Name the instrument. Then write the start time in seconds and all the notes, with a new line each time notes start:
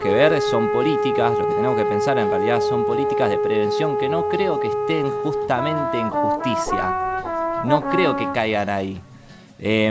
trombone
0.00 G#4
5.55 E4
6.12 D4
6.38 E4
6.68 F#4
7.25 E4
7.66 D4
7.81 C#4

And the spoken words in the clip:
que ver son políticas, lo que tenemos que pensar en realidad son políticas de prevención que no creo que estén justamente en justicia. No creo que caigan ahí. Eh,